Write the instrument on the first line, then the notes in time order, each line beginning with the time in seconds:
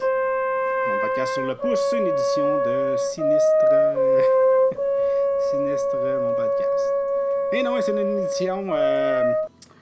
horn
0.00 C5
1.59 C#5
3.18 D#5
3.95 C5
4.75 C#5
8.67 D#5